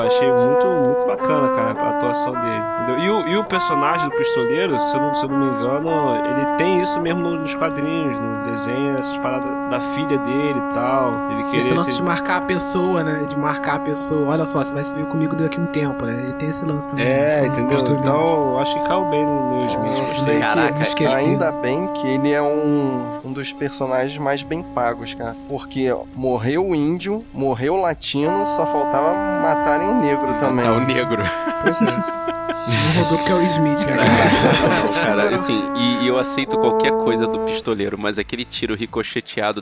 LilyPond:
\new Staff \with { instrumentName = "trombone" } { \time 4/4 \tempo 4 = 51 b4 c'8 d'8 e'4 f'8 ais'8 | d'8 cis'8 d'4 cis'2~ | cis'1~ | cis'2~ cis'8. d'4~ d'16~ |
d'2.~ d'8. cis'16~ | cis'1 | d'2 e'2 | d'2 cis'4 a4 | }